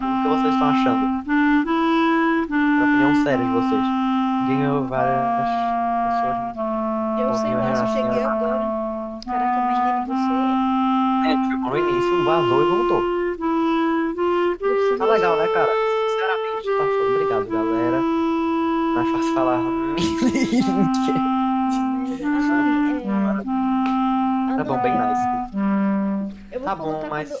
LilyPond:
\new Staff \with { instrumentName = "clarinet" } { \time 4/4 \tempo 4 = 73 c'4. d'8 e'4 d'4 | c'2 ais2 | a2.~ a16 b8.~ | b16 c'2 f'4.~ f'16~ |
f'16 e'4 f'8 g'8 a'4.~ a'16~ | a'16 g'4 e'2~ e'8.~ | e'4 c'2 d'4 | g8 c'4. b4 g4 | }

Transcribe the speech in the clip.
O que vocês estão achando? Quero a opinião séria de vocês. Ganhou várias pessoas. Eu sei eu lá, só nasci, cheguei eu- agora. Caraca, mas Nene, você gente ficou no início, vazou e voltou. gostando Tá legal, né, cara? Sinceramente, tá foda. Obrigado, galera. Mais fácil falar Mini. Uma merda. Anoni, é. Tá bom, bem Anoni, nice. eu vou Tá bom, mas quando,